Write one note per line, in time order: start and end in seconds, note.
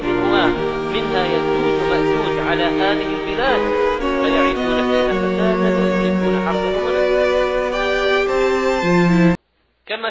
0.00 0.54 A#2
0.00 0.55 D4
0.00 0.57 F4
0.00 3.45 A#4
0.54 3.43 D#3
0.54 1.64 A#3
0.54 3.46 G4
1.64 3.98 D#4
3.45 3.73 G#3
3.45 4.01 G#4
3.45 4.00 B4
3.73 4.54 A#3
4.00 4.55 C#4
4.00 6.19 F#4
4.00 4.55 C#5
4.54 5.09 B3
4.54 5.10 B3
4.54 5.10 D#5
5.09 6.74 F#3
5.09 6.20 A#3
5.09 6.50 C#5
6.19 7.71 F#4
6.19 6.74 A#4
6.50 7.72 D5
6.74 8.25 B3
6.74 7.71 B4
7.71 8.81 G4
7.71 8.26 D5
7.71 8.27 G5
8.26 8.82 C4
8.26 9.35 C5
8.26 9.35 A5
8.82 9.35 F3
8.82 9.09 F4
9.09 9.35 E4